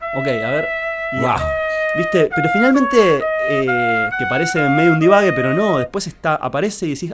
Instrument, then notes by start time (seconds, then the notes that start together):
trumpet
0.00 E5
1.37 D#5
2.30 F5
2.74 C#5
3.20 D#5
3.66 F5
4.10 F#5
4.55 F5
5.00 D#5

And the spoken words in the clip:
Ok, a ver. Wow. ¿Viste? Pero finalmente, eh, que parece medio un divague, pero no, después está, aparece y decís,